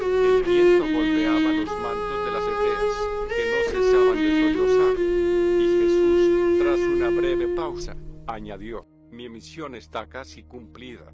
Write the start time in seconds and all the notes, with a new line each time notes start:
0.00 F#4
0.46 F4
0.81 D#4
1.66 G#4
3.30 A#4
3.73 F#4
4.13 D#4
4.54 F#4
4.96 F4